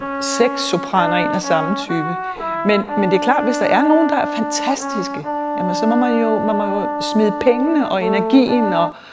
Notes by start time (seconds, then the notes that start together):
0.00 C#4
0.95 D4
1.43 C#4
1.88 F#4
2.39 E4
2.87 D4
4.78 C#4
5.23 D4
7.99 A3
8.47 D4